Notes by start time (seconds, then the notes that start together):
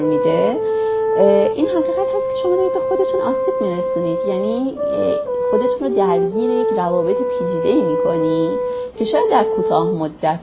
0.00 B4
0.52 A4
1.58 C5
4.75 D5
5.26 B4
5.79 G4
6.31 A4
6.84 B4
8.95 A4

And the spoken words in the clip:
میده این حقیقت هست که شما دارید به خودتون آسیب میرسونید. یعنی خودتون رو درگیر یک روابط پیچیده ای می‌کنید که شاید در کوتاه مدت